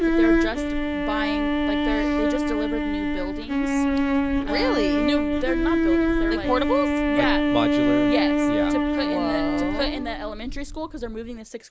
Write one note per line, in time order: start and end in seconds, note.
0.00 0.49 E4
0.54 3.47 D4
3.47 4.46 C#4
4.46 5.45 D4
5.45 6.42 E4
6.42 10.35 D4